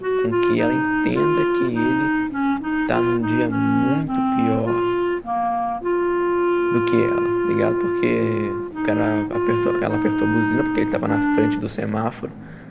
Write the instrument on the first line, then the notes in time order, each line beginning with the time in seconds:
clarinet
0.00 F#4
0.29 F4
0.56 D#4
1.12 F4
1.72 D#4
2.30 C#4
2.59 D#4
2.91 F4
3.19 D#4
3.47 C#4
4.04 C4
4.63 F4
5.23 A#3
5.81 F4
8.72 D#4
9.29 F4
9.86 D#4
11.04 D4